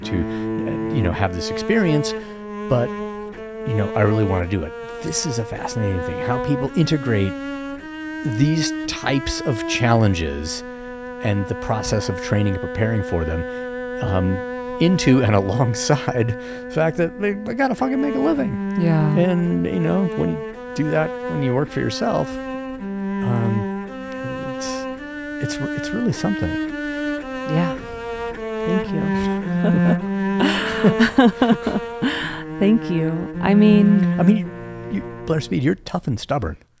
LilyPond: \new Staff \with { instrumentName = "cello" } { \time 4/4 \tempo 4 = 54 a,4 a4 gis4 a4 | ais4 b4 cis'4 dis'4 | e'4 b2.~ | b1 |
a8 g4 a4 b4 c'8~ | c'8 g4 c'4 d'4 dis'8 | d'8 c'8 ais8 a8 g8 f8 g8 a8 | ais4 dis4 f4 ais,4 | }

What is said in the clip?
to uh, you know have this experience. But you know, I really want to do it. This is a fascinating thing how people integrate these types of challenges and the process of training and preparing for them um, into and alongside the fact that they, they got to fucking make a living. Yeah. And, you know, when you do that, when you work for yourself, um, it's, it's, it's really something. Yeah. Thank you. Thank you. I mean, I mean, you, Blair Speed, you're tough and stubborn,